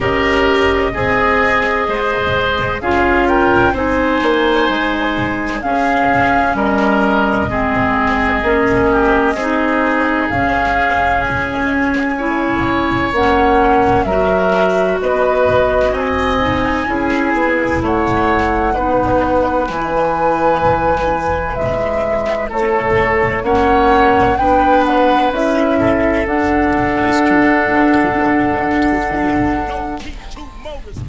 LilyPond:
<<
  \new Staff \with { instrumentName = "flute" } { \time 4/4 \tempo 4 = 64 dis''2. f''8 g''8 | gis''2 f''4 dis''4~ | dis''2. f''4 | gis''2 fis''4 e''4 |
dis''4 gis''2 fis''4~ | fis''4 gis''2 e''4 | cis''4 fis''4 g''8 fis''8 e''4 | fis''1 | }
  \new Staff \with { instrumentName = "oboe" } { \time 4/4 ais'4 gis'4 c''4 gis'8 ais'8 | c''2 gis'4 ais'4 | gis'4. g'8 gis'2~ | gis'4 cis''2 ais'4 |
b'4 dis''4 gis'4 cis''4 | b'1 | a'4 cis''4 b'4. a'8~ | a'1 | }
  \new Staff \with { instrumentName = "clarinet" } { \time 4/4 g'4 gis'2 f'4 | dis'2 cis'2 | c'4 cis'4 dis'4 cis'4~ | cis'4 e'4 cis'4 fis'4~ |
fis'4. dis'8 e'2 | dis'4 e'2.~ | e'4 cis'4 d'4 e'4 | d'1 | }
  \new Staff \with { instrumentName = "bassoon" } { \time 4/4 cis'4 c'4 gis4 cis'4 | c'8 ais8 gis4 cis'4 g4 | gis4 ais4 c'4 cis'4~ | cis'2 ais4 fis4 |
b4 c'4 cis'8 b8 a4 | b4 e2 gis4 | a4 ais4 b4 cis'4 | d'1 | }
>>